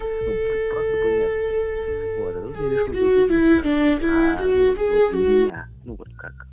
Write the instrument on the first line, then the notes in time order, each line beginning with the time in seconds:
viola
0.00 A4
2.54 G#4
2.93 F#4
3.29 E4
3.63 D4
4.00 E4
4.39 F#4
4.76 G#4
5.13 F#4